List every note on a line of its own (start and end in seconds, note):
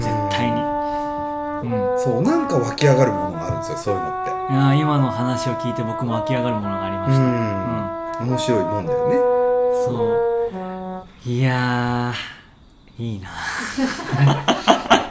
0.00 1.65 D4
1.69 2.24 B3
2.25 2.78 C#4
2.78 3.32 D4
3.32 3.86 E4
3.86 4.96 F#4
4.96 6.06 E4
6.09 6.62 D#4
6.62 8.27 E4
8.30 8.84 D#4
8.84 9.94 B3
9.96 10.50 A#3
10.50 11.05 F#3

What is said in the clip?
絶対にうん。そうなんか湧き上がるものがあるんですよそういうのって。いやー今の話を聞いて僕も湧き上がるものがありました。うん。面白いもんだよね。そう。いやーいいな。